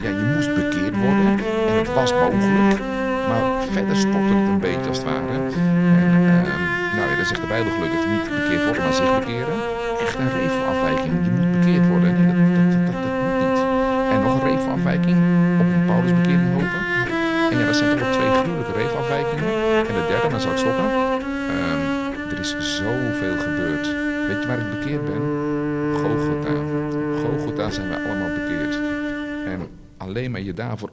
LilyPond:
\new Staff \with { instrumentName = "cello" } { \time 4/4 \tempo 4 = 65 d'4 g8 a8 b8 g8 c'4 | g4 c4 f4 f'4 | e'4 d'8 c'8 ais4 c'4 | f2 c'2 |
f2 f'8 e'8 d'8 c'8 | ais4 a8 ais8 c'4 cis'4 | d'2. d4~ | d2 d'2 | }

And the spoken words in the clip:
Ja, je moest bekeerd worden. En het was mogelijk. Maar verder stopte het een beetje als het ware. En ehm, nou ja, dan zegt de Bijbel gelukkig niet bekeerd worden, maar zich bekeren. Echt een revelafwijking. Je moet bekeerd worden. Nee, dat, dat, dat, dat, moet niet. En nog een revelafwijking, op een Paulusbekering hopen. En ja, dat zijn toch wel twee gruwelijke revelafwijkingen. En de derde, dan zal ik stoppen. Ehm, er is zoveel gebeurd. Weet je waar ik bekeerd ben? Op Gogota. Op Gogota zijn we allemaal bekeerd. En alleen maar je daarvoor